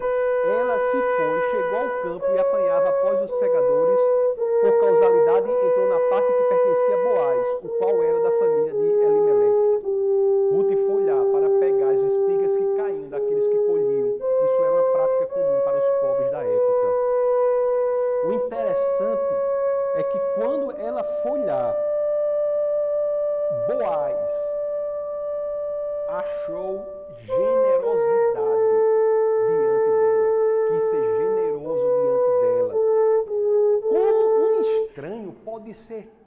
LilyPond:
\new Staff \with { instrumentName = "horn" } { \time 4/4 \tempo 4 = 55 b'2 cis''4 b'4 | ais'4 b'2 ais'4 | gis'4 g'2. | gis'4 c''4 cis''4 b'4~ |
b'4 cis''2 d''4~ | d''1~ | d''4 c''8 ais'8 a'2~ | a'4 b'4 a'8 gis'8 a'4 | }